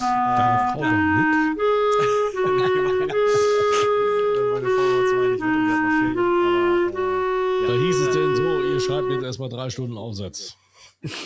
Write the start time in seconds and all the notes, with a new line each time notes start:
0.00 B3
0.79 D#4
1.55 G#4
2.32 F#4
3.09 G#4
4.61 F#4
5.37 D#4
6.14 F4
6.92 F#4